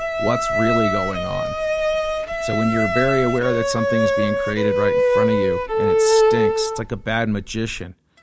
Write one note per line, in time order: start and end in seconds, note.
0.00 1.13 E5
1.13 2.26 D#5
2.27 3.40 E5
3.42 4.55 C#5
4.56 5.67 B4
5.67 6.80 A4